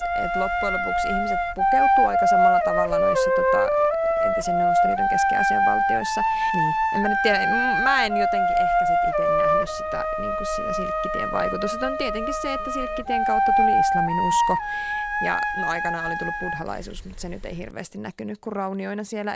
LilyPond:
\new Staff \with { instrumentName = "flute" } { \time 4/4 \tempo 4 = 115 f''2. g''4 | f''4 dis''8 d''8 c''4 d''8 e''8~ | e''8 f''4 g''2 a''8~ | a''4. g''2 f''8~ |
f''4. d''4 dis''4.~ | dis''1~ | dis''4 g''2 ais''4 | gis''1 | }